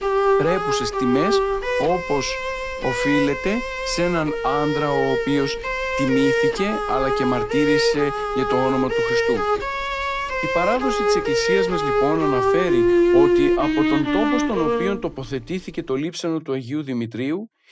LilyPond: \new Staff \with { instrumentName = "viola" } { \time 4/4 \tempo 4 = 128 g'4 gis'4 g'4. b'8 | c''2 b'4 c''4~ | c''4 ais'2. | c''4 ais'4 gis'2 |
ais'4 gis'2 ais'4 | gis'8 cis''4. c''4 gis'4 | ais'4 gis'4 g'4 f'4~ | f'4 dis'4 d'4 ais4 | }